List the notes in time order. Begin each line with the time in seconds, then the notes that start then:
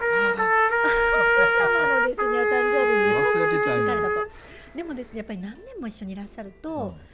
0.00 A#4
0.37 A4
0.70 A#4
2.18 G#4